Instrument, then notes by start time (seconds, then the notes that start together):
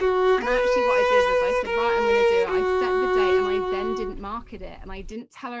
violin
0.00 F#4
0.41 B4
1.65 A#4
2.48 F#4